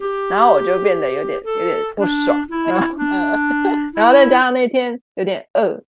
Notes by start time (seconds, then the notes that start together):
0.00 G4
1.44 A4
1.98 D4
2.48 E4
2.95 D4
3.92 E4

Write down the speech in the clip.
然后我就变得有点有点不爽，然后嗯，然后再加上那天有点饿。